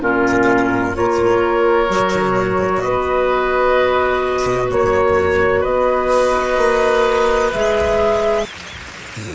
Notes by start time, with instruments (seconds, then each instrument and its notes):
0.00 bassoon A#2, clarinet C#4, oboe F4, flute A#4
0.93 bassoon A#3, clarinet F4, oboe A#4, flute C#5
1.88 bassoon F#3, clarinet F#4
2.81 bassoon B3, oboe B4, flute D#5
4.70 bassoon A#3, flute C#5, oboe C#5
5.60 bassoon B3, oboe B4, flute D#5
6.57 bassoon A#3
7.51 bassoon G#3, clarinet G#4, flute E5